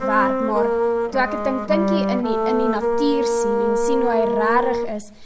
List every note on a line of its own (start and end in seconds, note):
0.00 0.53 C4
0.53 1.08 A#3
1.12 1.67 G#3
1.67 2.22 G3
2.22 2.78 A3
2.79 4.87 A#3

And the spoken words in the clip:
werk, maar toe ek 'n ding dinkie in die, in die natuur sien en sien hoe hy regtig is,